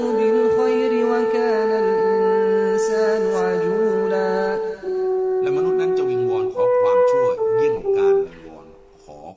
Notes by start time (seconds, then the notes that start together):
0.00 A4
4.82 F#4
6.55 B4
7.37 A4
7.84 G4